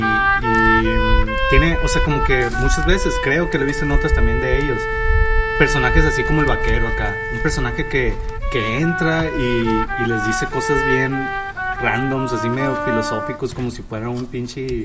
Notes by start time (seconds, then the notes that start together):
0.00 G4
0.42 A4
0.83 B4
1.26 C5
1.70 B4
2.08 A4
2.29 G4
2.52 F#4
2.90 B4
3.38 A4
8.40 C#5
8.81 F#4
9.23 B4
9.64 A4
9.88 G4
10.08 F#4
10.50 A4
11.10 G4
11.55 F#4
11.75 G4
12.15 D#4
12.57 D4